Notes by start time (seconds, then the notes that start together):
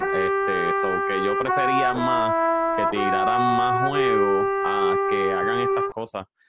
0.00 G4
1.46 F#4
1.96 E4
2.94 F#4
3.93 G4